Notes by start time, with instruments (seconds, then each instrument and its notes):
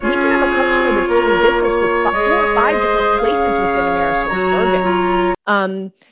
0.00 bassoon C#4, clarinet F4, oboe G#4, flute C#5
0.52 bassoon C4
1.08 bassoon A#3, oboe A#4
1.63 oboe C#5
2.12 bassoon G#3, clarinet G#4, flute D#5
2.67 oboe C5
3.17 bassoon C#3, oboe C#5, flute F5
4.27 bassoon F#3, clarinet F#4, flute A#5
4.83 clarinet F4